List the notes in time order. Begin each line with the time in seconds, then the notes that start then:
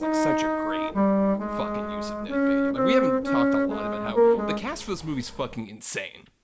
0.00 D#4
0.94 G3
1.38 G#3
2.27 C#4
2.75 C4
3.23 C#4
3.68 G#3
4.14 A#3
4.36 G#3